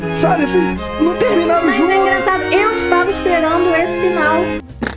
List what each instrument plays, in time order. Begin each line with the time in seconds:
0.00 cello E3, viola C#4, violin G#4 G#5
0.36 cello F#3, violin A#4
0.76 cello G#3, viola G#4, violin C5 D#5
1.54 cello C#4, violin C#5 F5
1.93 violin C5
2.30 cello D#4, viola F#4, violin A#4 F#5
2.68 cello C#4, viola F4
3.06 cello C4, viola D#4, violin D#5 G#5
3.45 cello A#3, violin C#5
3.82 cello G#3, viola F4, violin C5
4.24 viola D#4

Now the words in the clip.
Sabe? Eu falei, não terminaram Mas juntos. é engraçado, eu estava esperando esse final.